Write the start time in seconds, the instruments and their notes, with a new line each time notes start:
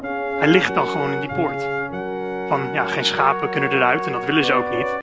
0.00 tuba C#4, trombone C#4, horn G#4, trumpet F5
0.63 tuba F#3, horn A#4, trumpet F#5
1.28 tuba C#3, horn G#4, trumpet F5
1.89 tuba F#3, horn A#4, trumpet F#5
3.15 trombone F#4, trumpet C#5
4.39 tuba B3, horn B4, trumpet D5
4.73 tuba C#4